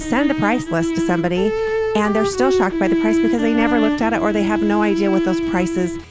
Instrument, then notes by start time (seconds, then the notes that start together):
viola
0.00 D#4
0.65 E4
1.35 A4
2.03 G4
2.33 F#4
2.71 E4
3.38 D4
4.00 E4